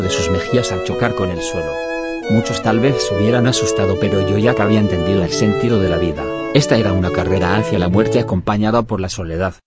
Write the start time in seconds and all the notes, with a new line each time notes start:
0.00 G#3 C#4 B4 E5
0.23 B3
0.45 A#3 F#4 C#5
0.89 B3 B4 D#5
1.35 E4 G#5
2.21 A#3 C#4 C#5 F#5
2.43 E5
2.62 B3 F#4 B4 D5
2.89 A3
3.08 G#3 E4
3.51 A3 A4 C#5
3.94 D3 F#4 D5
4.40 A3 E4 C#5
4.61 G3
4.80 F#3 F#4 D5
5.04 E3
5.28 D3 G4 E5
5.50 C#3
5.68 D3 F#4 D5
5.92 F#3
6.15 A3 E4 C#5
6.37 C#4
6.57 F#3 D4 D5
6.79 E3 E4 G#4
7.02 D3 F#4 A4 C#5
7.24 B4
7.46 E3 E4
7.67 G#4
7.80 D4
7.89 A2 C#4 E4 A4